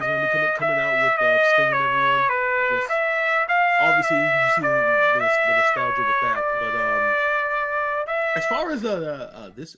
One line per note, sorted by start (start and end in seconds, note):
0.00 0.58 D#5
0.61 1.17 E5
1.17 1.72 D#5
1.72 2.29 C#5
2.29 2.87 B4
2.88 3.46 E5
3.48 4.03 F5
4.03 4.60 E5
4.62 5.19 D5
5.19 5.76 E5
5.76 6.34 C#5
6.35 8.06 D5
8.06 8.64 E5